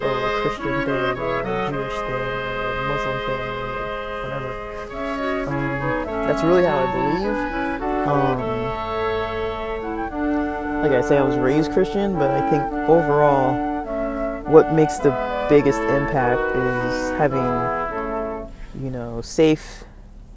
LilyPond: <<
  \new Staff \with { instrumentName = "flute" } { \time 4/4 \tempo 4 = 104 dis''4 cis''8 dis''8 e''8 fis''8 dis''4~ | dis''1~ | dis''8 e''8 dis''8 cis''4 e''4 a''8~ | a''8 gis''4 fis''4 e''4.~ |
e''4 fis''16 g''16 fis''2~ fis''8~ | fis''4 g''4 fis''2 | e''4 fis''4 e''8 d''8 cis''4 | b'2 gis'4 a'4 | }
  \new Staff \with { instrumentName = "oboe" } { \time 4/4 c''4 cis''8 c''8 cis''8 dis''8 c''4~ | c''1~ | c''8 cis''4 gis'4 cis''4.~ | cis''8 b'4 a'8 b'8 cis''4.~ |
cis''4. a'2~ a'8~ | a'1~ | a'2 b'4 a'4 | fis'2 e'2 | }
  \new Staff \with { instrumentName = "clarinet" } { \time 4/4 gis'4 e'8 fis'8 gis'8 a'8 gis'4~ | gis'1~ | gis'4 fis'8 e'8 dis'8 cis'4 fis'8 | e'8 d'8 e'8 fis'8 g'8 a'4.~ |
a'4 e'8 d'2~ d'8~ | d'4 e'4 d'2 | a4 d'4 b4 e'4 | fis'4 dis'4 b4 a4 | }
  \new Staff \with { instrumentName = "bassoon" } { \time 4/4 gis4 cis'4 e8 fis8 gis4~ | gis1~ | gis8 cis'4. b8 a8 gis8 fis8~ | fis8 b8 cis'8 d'4 a4.~ |
a4. d'4 d4.~ | d4 cis'4 d'2 | cis'4 d'4 gis4 a4 | dis4 b,4 e4 cis4 | }
>>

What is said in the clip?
oh, a Christian thing or a Jewish thing or a Muslim thing or like whatever. Um, that's really how I believe. Um, like I say, I was raised Christian, but I think overall, what makes the biggest impact is having, you know, safe